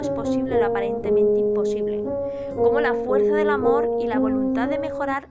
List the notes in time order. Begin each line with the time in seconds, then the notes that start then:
0.00 C#4
0.24 C4
0.51 A#3
1.03 G#3
2.04 C#4
2.57 A#3
3.07 G#3
3.62 A#3
4.12 C4
4.63 C#4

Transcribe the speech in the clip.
es posible lo aparentemente imposible, cómo la fuerza del amor y la voluntad de mejorar